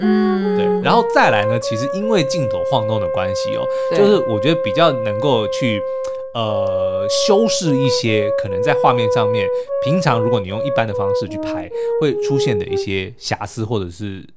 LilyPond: \new Staff \with { instrumentName = "horn" } { \time 4/4 \tempo 4 = 149 fis'4 gis'4 ais'4 c''4 | cis''4 c''2.~ | c''1~ | c''1 |
cis''2. b'4 | cis''4 b'2. | cis''4 b'4 cis''4 b'4 | dis'4 ais'4 gis'4. g'8 | }